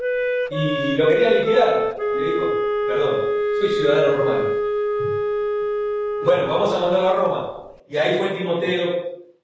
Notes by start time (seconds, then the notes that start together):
0.00 B4
0.51 C#5
0.98 B4
1.44 A4
1.96 G#4